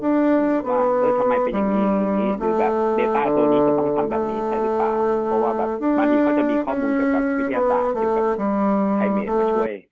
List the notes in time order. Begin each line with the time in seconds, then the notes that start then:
0.00 D4
0.63 B3
1.52 G3
2.38 A3
3.22 D3
4.09 A3
5.79 D4
6.66 C#4
7.52 B3
7.94 A3
8.37 G3
9.26 A3